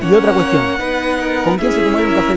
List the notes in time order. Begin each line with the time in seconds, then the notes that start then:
0.00 A#3 C#4 C#5 F#5
0.78 B3 D#4 B4
1.20 A#4
1.57 C#4 E4 G#4 E5
1.96 A#4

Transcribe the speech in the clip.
Y otra cuestión. ¿Con quién se tomaría un café?